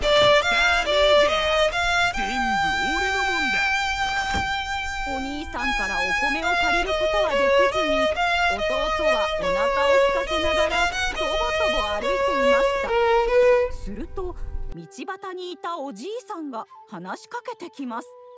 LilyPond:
\new Staff \with { instrumentName = "violin" } { \time 4/4 \tempo 4 = 140 d''4 f''4 d''4 dis''4 | f''4 g''2.~ | g''1~ | g''4 gis''2 f''4 |
dis''4 cis''4 dis''4 f''4 | dis''2 cis''2 | dis''4 f''8 fis''8 dis''2 | cis''2 ais'4 b'4 | }